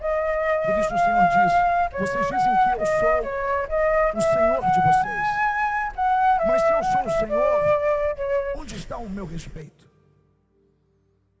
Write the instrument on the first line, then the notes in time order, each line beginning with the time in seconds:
flute
0.00 D#5
0.89 F5
1.92 C#5
2.31 F#5
2.77 D#5
3.23 C#5
3.68 D#5
4.14 E5
4.59 F#5
5.03 G#5
5.95 F#5
6.38 E5
6.80 F#5
7.05 E5
7.28 D5
8.15 C#5